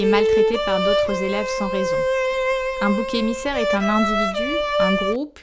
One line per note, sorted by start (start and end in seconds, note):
0.00 0.54 A4
0.54 1.06 D5
1.06 3.50 C5
3.53 3.80 D5
3.80 4.33 E5
4.33 5.14 D5